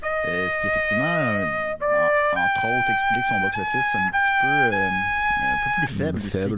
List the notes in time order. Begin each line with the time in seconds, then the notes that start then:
0.02 D#5
1.80 D5
2.35 G5
3.52 G#5
4.12 G5
4.70 G#5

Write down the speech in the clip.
Ce qui effectivement, en- entre autres, explique son box-office un petit peu, un peu plus faible ici faible, ouais.